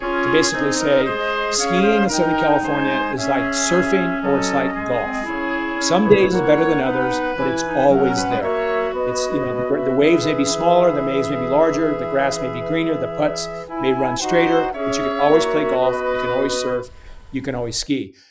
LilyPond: <<
  \new Staff \with { instrumentName = "flute" } { \time 4/4 \tempo 4 = 114 cis''4 dis''2 f''4 | g''4 gis''4 e''2 | dis''2 cis''2 | fis''2 gis''4 fis''4 |
e''4 dis''4. e''4.~ | e''1~ | e''2 gis''4 fis''4 | e''2 dis''2 | }
  \new Staff \with { instrumentName = "oboe" } { \time 4/4 gis'4. ais'8 c''4 cis''8 c''8 | ais'4 c''4 gis'2 | a'4 gis'2. | cis''4 b'2 ais'8 b'8 |
cis''4 b'2.~ | b'1~ | b'2. c''4 | cis''2 b'2 | }
  \new Staff \with { instrumentName = "clarinet" } { \time 4/4 f'4 dis'4 gis'2 | dis'2 cis'2~ | cis'4. c'8 e'2~ | e'4 dis'4 e'8 dis'8 cis'4 |
fis'2. gis'4~ | gis'1~ | gis'2 e'4 fis'4 | gis'4 fis'2. | }
  \new Staff \with { instrumentName = "bassoon" } { \time 4/4 cis'4 c'4 gis4 cis'4 | dis'4 gis4 cis'4 cis4 | fis4 gis4 cis4 cis'8 b8 | ais4 b4 e4 fis8. gis16 |
ais4 b4 b,4 e4~ | e1~ | e2 e'4 dis'4 | cis'4 ais4 b2 | }
>>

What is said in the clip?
to basically say skiing in Southern California is like surfing or it's like golf. Some days is better than others, but it's always there. It's, you know, the, the waves may be smaller, the waves may be larger, the grass may be greener, the putts may run straighter, but you can always play golf, you can always surf, you can always ski.